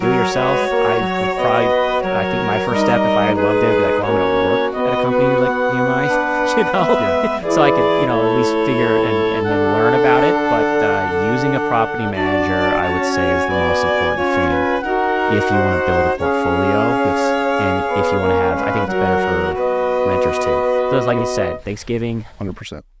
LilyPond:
<<
  \new Staff \with { instrumentName = "clarinet" } { \time 4/4 \tempo 4 = 89 cis''2 dis''4 cis''4 | dis''4 b'4 cis''4 dis''8 b'8 | fis''2 e''4 d''4 | cis''2 fis''2~ |
fis''2 a''4. gis''8~ | gis''2 fis''2 | f''1 | fis''4 dis''2. | }
  \new Staff \with { instrumentName = "violin" } { \time 4/4 ais'8 b'8 cis''4. b'8 ais'4~ | ais'4 gis'4 fis'2~ | fis'4 b'2 gis'4 | a'1~ |
a'2 d''4 cis''4 | d''4 cis''8 b'8 ais'4 c''4 | cis''2.~ cis''8 b'8 | ais'4 b'2. | }
  \new Staff \with { instrumentName = "saxophone" } { \time 4/4 fis'1 | dis'2 cis'4 b4~ | b4 d'4 b4 e'4~ | e'2 d'2~ |
d'2 fis'2~ | fis'4 f'4 fis'2 | gis'2. cis'4 | fis'1 | }
  \new Staff \with { instrumentName = "bassoon" } { \time 4/4 fis8 gis8 ais8 fis8 b4 fis4 | g4 gis4 ais4 b4~ | b2 gis4 e4 | a4 a,4 d2~ |
d2 d'4 cis'4 | b4 cis'4 dis'2 | cis'2~ cis'8 b8 ais8 gis8 | fis4 b2. | }
>>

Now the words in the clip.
Do it yourself. I would probably. I think my first step, if I loved it, would be like, well, I'm going to work at a company like PMI, you know, Yeah. so I could, you know, at least figure and and then learn about it. But uh, using a property manager, I would say, is the most important thing if you want to build a portfolio Yes. and if you want to have. I think it's better for renters too. Just like you said, Thanksgiving. Hundred percent.